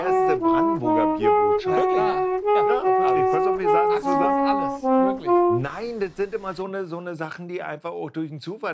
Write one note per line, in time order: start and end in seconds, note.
0.00 0.37 F#4
0.37 0.77 E4
0.81 1.20 D#4
1.20 1.60 G#4
1.60 2.40 F#4
2.41 2.78 G#4
2.78 3.58 F#4
3.62 3.99 G#4
3.99 4.79 C#4
4.80 5.20 C4
5.23 5.63 F4